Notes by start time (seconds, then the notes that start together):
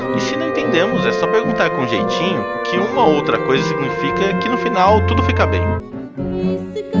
0.00 C4 G4 C5 D#5
0.51 A#3
0.96 A3 F4
1.93 A#3 D5
2.43 A#4
2.91 D#3 G4 C5
3.86 F3 F4
4.85 F2 A4
5.34 D#4